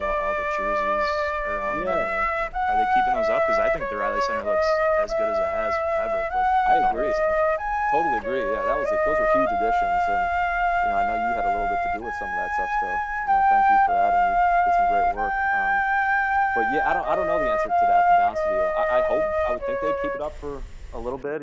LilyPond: \new Staff \with { instrumentName = "flute" } { \time 4/4 \tempo 4 = 95 d''2. e''4 | fis''4 e''4 cis''4 dis''4 | e''2 fis''4 dis''4 | gis''4 cis''4 dis''4 f''4~ |
f''2. gis''4~ | gis''4 g''4 f''2 | g''2. dis''4 | f''4 dis''2 cis''4 | }